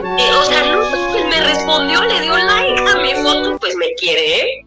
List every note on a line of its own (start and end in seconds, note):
0.00 0.44 F#3
0.00 0.88 F#4
0.00 0.45 C#5
0.00 0.47 A5
0.46 0.88 B3
0.46 0.89 D5
0.46 1.36 G#5
0.88 1.33 C#4
0.88 1.33 F4
0.88 1.11 C#5
1.14 1.34 B4
1.33 2.66 F#3
1.33 2.24 C#4
1.33 2.67 A#4
1.33 2.25 F#5
2.24 3.57 F#4
2.24 2.67 C#5
2.67 2.90 B3
2.67 3.12 B4
2.67 2.89 D5
2.91 3.13 C#4
2.91 3.10 E5
3.10 3.57 D4
3.10 3.35 A4
3.10 3.54 F#5
3.37 3.57 B4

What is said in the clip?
eh, o sea, no, pues me respondió, le dio like a mi foto, pues me quiere, ¿eh?